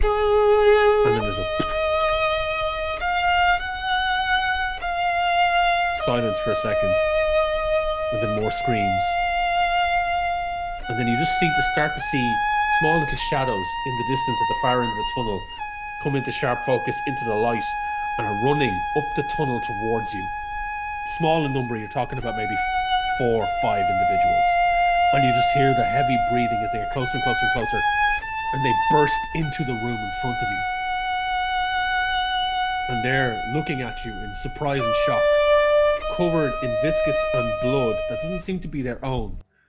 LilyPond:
\new Staff \with { instrumentName = "violin" } { \time 4/4 \tempo 4 = 50 gis'4 dis''4. f''8 fis''4 | f''4 dis''2 f''4~ | f''4 fis''4 gis''4 ais''4~ | ais''4 gis''2.~ |
gis''2~ gis''8 fis''4 f''8~ | f''2~ f''8 fis''8 gis''8 a''8~ | a''8 fis''2.~ fis''8~ | fis''4 d''4 dis''2 | }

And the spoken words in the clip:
And then there's a silence for a second, and then more screams. And then you just see to start to see small little shadows in the distance at the far end of the tunnel come into sharp focus into the light and are running up the tunnel towards you. Small in number, you're talking about maybe four, five individuals. And you just hear the heavy breathing as they get closer and closer and closer. And they burst into the room in front of you. And they're looking at you in surprise and shock covered in viscous and blood that doesn't seem to be their own.